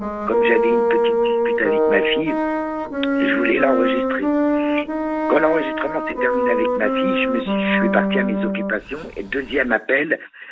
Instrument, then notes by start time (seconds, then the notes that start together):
bassoon
0.00 G#3
0.30 A#3
1.62 D#3
2.24 D#4
2.90 C#4
3.55 C4
4.20 D4
4.86 D#4
6.15 B3
6.81 C4
7.45 G3